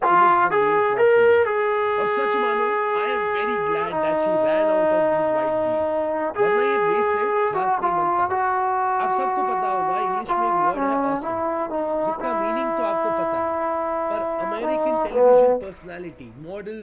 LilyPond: \new Staff \with { instrumentName = "trombone" } { \time 4/4 \tempo 4 = 123 f'4 gis'4 ais'4 gis'4~ | gis'1 | dis'1~ | dis'4 gis'2~ gis'8 fis'8 |
f'4 fis'2.~ | fis'4 f'4 cis'4 e'4 | dis'4 e'2.~ | e'2 dis'4 b4 | }